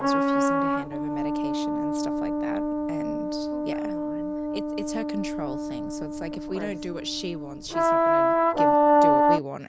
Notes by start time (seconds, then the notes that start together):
0.00 C#4
0.84 D4
7.70 E4
8.56 D4